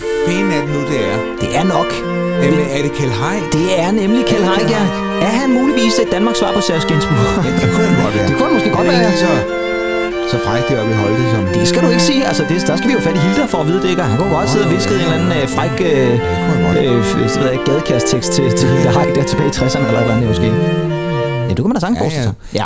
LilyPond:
<<
  \new Staff \with { instrumentName = "violin" } { \time 4/4 \tempo 4 = 89 a'8 ais'8 c''4 d''4 c''4 | ais'2 d''4 dis''4 | c''4 d''4 e''4 f''4 | g''4 a''4 f''4 g''4~ |
g''4 a''4 g''4. f''8 | e''1 | f''4 e''4 d''4 c''4~ | c''4 f''4 dis''4 d''4 | }
  \new Staff \with { instrumentName = "violin" } { \time 4/4 f'1~ | f'2 ais'2 | c''4 ais'2 a'4 | c''2. d''4 |
c''2. b'4 | g'2. a'4~ | a'4 g'4 f'8 g'8 a'4~ | a'8 ais'8 c''4 a'4 ais'4 | }
  \new Staff \with { instrumentName = "viola" } { \time 4/4 d'4 c'4. ais4 a8 | d'2 f'4 g'4 | f'2 g'4 c'4 | e'4 f'8 e'8 f'2 |
e'4 f'8 e'8 d'8 c'8 d'4 | c'1~ | c'4 ais8 c'8 d'8 e'8 f'4~ | f'4 c'4 f'2 | }
  \new Staff \with { instrumentName = "cello" } { \time 4/4 d'4 a4 ais4 f4 | ais,2 ais8 a8 g4 | a4 ais4 g4 f4 | c4 f8 g8 a4 ais4 |
c'4 f4 g2 | c2 c'8 b8 a8 g8 | f4 g8 a8 ais4 f4~ | f8 g8 a4 f4 ais4 | }
>>